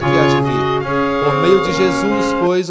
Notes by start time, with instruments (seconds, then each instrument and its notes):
0.00 double bass C#3, clarinet F4, saxophone G#4, oboe C#5
0.43 clarinet F#4, oboe D#5
0.80 double bass C#4, saxophone C#5, oboe F5
0.86 clarinet G#4
1.24 double bass C4
1.69 double bass A#3, clarinet C#4
2.08 double bass G#3, saxophone C5